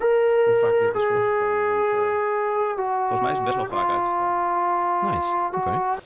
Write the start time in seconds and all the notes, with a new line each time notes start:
0.00 A#4
0.94 G#4
2.77 F#4
3.70 F4
5.52 F#4